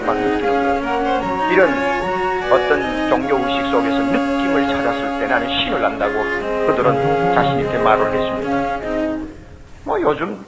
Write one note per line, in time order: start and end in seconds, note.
0.00 0.40 C4
0.00 0.41 D#4
0.00 0.81 G#4
0.00 0.40 F#5
0.40 0.80 C#4
0.40 1.39 C#4
0.40 0.81 F5
0.81 1.21 A#3
0.81 1.01 A#4
0.81 1.20 F#5
1.04 1.21 C5
1.20 1.59 F#3
1.20 2.41 C#5
1.20 1.60 A#5
1.39 1.59 D#4
1.59 1.99 C#4
1.59 2.03 F4
1.59 2.01 G#5
2.01 2.42 F#3
2.01 2.81 F#4
2.01 2.41 A#5
2.41 2.83 B3
2.41 2.79 D5
2.41 3.21 G#5
2.79 3.23 C4
2.79 3.21 D#4
2.79 3.19 D#5
3.20 6.40 C#4
3.20 6.01 G#4
3.20 6.00 C#5
3.20 5.98 F5
5.98 6.41 F4
5.98 9.20 G#4
5.98 6.38 C#5
6.40 6.80 G#3
6.40 6.81 C4
6.40 6.80 D#5
6.81 7.01 C#3
6.81 7.61 C#4
6.81 7.62 F5
7.03 7.21 D#3
7.21 7.41 F3
7.42 7.60 C#3
7.60 8.40 G#3
7.60 8.42 C4
7.60 8.42 D#5
8.42 8.82 C#4
8.42 8.79 F5
8.79 9.22 C4
8.79 9.23 D#4
8.79 9.19 D#5